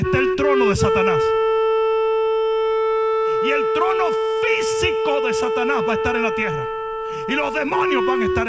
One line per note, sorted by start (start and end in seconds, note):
0.00 0.36 F#4
0.36 0.75 G4
0.75 7.67 A4
7.69 8.46 F#4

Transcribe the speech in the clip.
está el trono de Satanás. Y el trono físico de Satanás va a estar en la tierra. Y los demonios van a estar